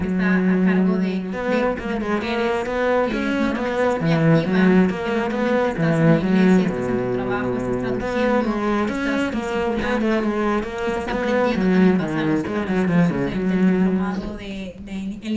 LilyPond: \new Staff \with { instrumentName = "cello" } { \time 4/4 \tempo 4 = 135 fis2. b4 | ais8 gis8 ais4 b4 cis'4 | b4 e4 fis4 ais4 | b4 e4 fis4 b,4~ |
b,2 b4 gis4 | cis'4 ais4 b8 a8 gis4 | ais4 b4 fis4 dis4 | gis8 fis8 f8 cis8 fis2 | }